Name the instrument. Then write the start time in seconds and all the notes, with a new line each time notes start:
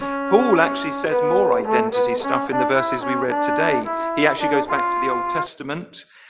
trombone
0.00 C#4
1.08 B3
1.65 A3
1.91 B3
2.22 C#4
2.51 D4
2.73 E4
3.01 C#4
3.30 D4
3.84 E4
4.39 D4
4.68 F4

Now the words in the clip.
Paul actually says more identity stuff in the verses we read today. He actually goes back to the Old Testament